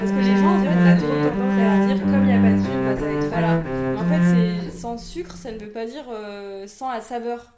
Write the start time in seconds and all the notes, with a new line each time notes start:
0.00 G3
0.66 F3
0.99 D3
1.32 G3
2.03 G2
2.64 C3
2.98 D3
3.34 E3
3.65 C3
3.99 F3